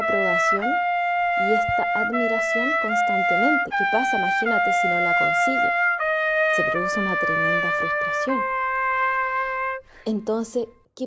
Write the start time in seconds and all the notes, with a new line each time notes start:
0.00 E5
0.61 F5
2.12 E5
2.89 F5
3.70 G5
4.45 F5
5.99 D#5
6.74 D5
8.28 C5